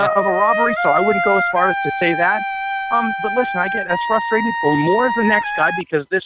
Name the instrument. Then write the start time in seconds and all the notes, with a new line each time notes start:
trumpet
0.00 D#5
0.76 F5
1.55 G5
3.88 A#5
5.43 G#5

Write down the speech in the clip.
uh, of a robbery, so I wouldn't go as far as to say that. Um, but listen, I get as frustrated or more as the next guy because this